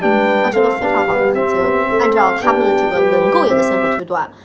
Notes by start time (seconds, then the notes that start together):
0.00 G3 D4 B4 G5
0.52 A3 C4 A4 F5
0.80 B3 D4 G4
1.08 G3 B3
1.33 C4 E5
1.61 B3
1.88 A3 A4
2.15 F5
2.41 B3 D4 G4 G5
2.93 G3 G4 B4
3.46 C4 C5 E5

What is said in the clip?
嗯那这个非常好的时间，按照他们的这个能够有的线索推断，